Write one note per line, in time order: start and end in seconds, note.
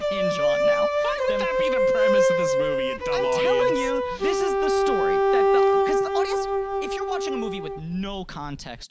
0.00 1.18 D5
1.18 2.98 C5
3.01 4.18 B4
4.18 7.78 G4